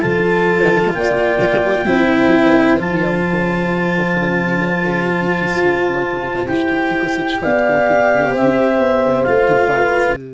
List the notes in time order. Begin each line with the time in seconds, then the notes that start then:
0.00 F3 F4 A4 A5
0.93 A#3 D5 G5
1.85 C4 E4 C5
2.77 F3 F4 A5
5.55 F4
6.47 E4 G4 G5
7.42 B3 D5 F5
8.30 C4 C5 E5
8.78 B3
9.23 A3 F4 F5
9.72 B4